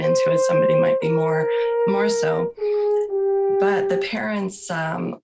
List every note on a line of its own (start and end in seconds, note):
0.00 1.00 C5
1.00 2.53 A#4
2.57 3.08 G#4
3.08 4.10 G4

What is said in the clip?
into it, somebody might be more, more so. But the parents um,